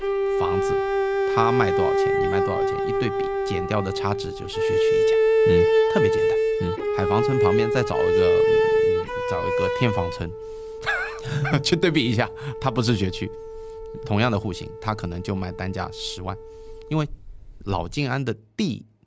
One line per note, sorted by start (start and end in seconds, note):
0.00 4.52 G4
4.52 6.78 A4
6.79 7.91 G#4
7.91 9.05 A4
9.07 10.19 B4
10.19 16.99 A4